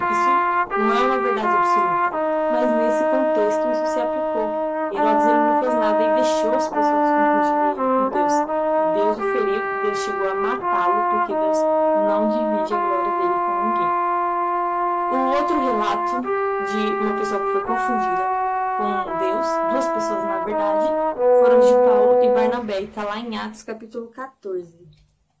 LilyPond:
\new Staff \with { instrumentName = "trombone" } { \time 4/4 \tempo 4 = 85 f'4 g'4 f'4 dis'4~ | dis'2. d'4 | dis'4. d'4. c'8 d'8 | dis'4 g'2 f'4 |
dis'2 f'2~ | f'2. g'4~ | g'4 fis'2 e'4~ | e'4 dis'4 b2 | }